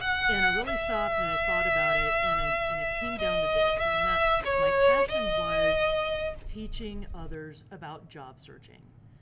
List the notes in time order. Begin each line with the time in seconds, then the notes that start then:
0.00 F#5
0.65 E5
3.18 D#5
3.79 E5
4.44 C#5
5.08 D#5